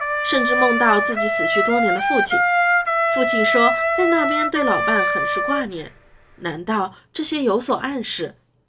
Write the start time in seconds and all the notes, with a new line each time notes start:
0.00 D5
1.15 E5
1.69 F5
1.98 G5
2.30 F5
2.85 E5
4.54 D5